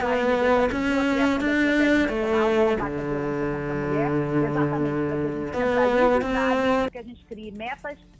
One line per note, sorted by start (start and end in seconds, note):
0.00 0.69 B3
0.71 1.40 C#4
1.40 2.08 D4
2.08 2.77 A3
2.80 5.53 D3
5.53 6.21 B3
6.21 6.88 C4